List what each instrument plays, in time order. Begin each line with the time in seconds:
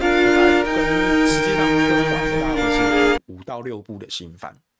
0.00 cello D4, viola F4, violin A#4 F5
0.65 cello D#4, viola D#4, violin G5
1.30 cello D#3
2.54 cello A#3, viola D4, violin F5
2.89 violin G#4